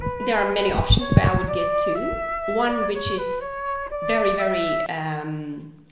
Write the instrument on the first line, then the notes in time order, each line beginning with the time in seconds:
flute
0.00 B4
0.99 C#5
1.47 D5
1.94 E5
2.67 D5
2.94 C#5
3.17 B4
3.40 C#5
3.90 D5
4.38 E5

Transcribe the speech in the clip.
There are many options, but I would give two. One which is very, very um,